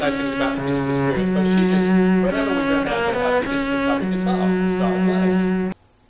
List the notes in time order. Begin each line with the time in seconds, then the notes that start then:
0.00 C#4
0.57 C#3
1.15 F#3
2.30 C#4
2.86 A#3
3.13 B3
3.45 C#4
4.01 F#3